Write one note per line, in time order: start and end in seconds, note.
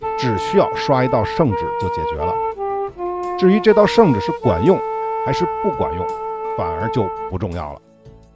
0.01 1.47 A4
1.48 2.17 A#4
2.17 2.53 A4
2.53 2.90 G4
2.93 3.66 F4
3.68 4.39 A#4
4.39 7.32 A4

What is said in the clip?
只需要刷一道圣旨就解决了。至于这道圣旨是管用还是不管用，反而就不重要了。